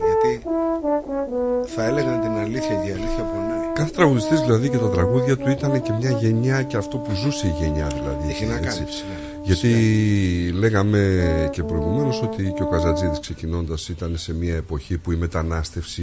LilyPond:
\new Staff \with { instrumentName = "horn" } { \time 4/4 \tempo 4 = 145 a'4 e'4 d'8 cis'8 b4 | e'2 dis'4 e'4~ | e'4. cis'8 dis'4 b4~ | b4 cis'8 d'8 e'8 cis'8 d'4~ |
d'1~ | d'1~ | d'2. cis'4 | a2 d'2 | }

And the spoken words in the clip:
Γιατί θα έλεγαν την αλήθεια και η αλήθεια πονάει. Κάθε τραγουδιστής δηλαδή και τα τραγούδια του ήταν και μια γενιά και αυτό που ζούσε η γενιά δηλαδή. Έχει να έτσι. κάνει, φυσικά. Γιατί λέγαμε και προηγουμένως ότι και ο Καζατζίδης ξεκινώντας ήταν σε μια εποχή που η μετανάστευση,